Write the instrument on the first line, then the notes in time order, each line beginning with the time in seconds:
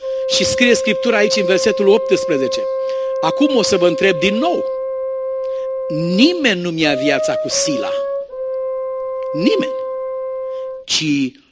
horn
0.00 C5
6.81 D#5
7.50 C#5
8.28 C5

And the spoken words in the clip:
Și scrie Scriptura aici în versetul 18. Acum o să vă întreb din nou. Nimeni nu mi-a viața cu sila. Nimeni ci